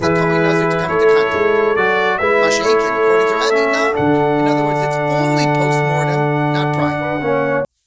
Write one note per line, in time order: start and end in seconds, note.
0.00 0.86 E3
0.00 1.76 E4
0.00 0.86 G#4
0.00 0.88 B4
0.88 1.32 A3
0.88 2.19 A4
0.88 1.76 C#5
1.33 1.76 G#3
1.76 2.20 F#3
1.76 2.20 F#4
1.76 2.17 D5
2.17 2.63 G#3
2.17 3.51 E4
2.17 2.62 B4
2.17 2.61 E5
2.62 3.94 A3
2.62 6.99 A4
2.62 3.49 C#5
3.49 3.92 C#4
3.49 3.93 E5
3.92 7.20 D4
3.92 7.65 F#5
3.98 6.77 D3
6.77 7.21 D4
6.99 7.21 B4
7.21 7.65 A#3
7.21 7.65 C#4
7.21 7.65 C#5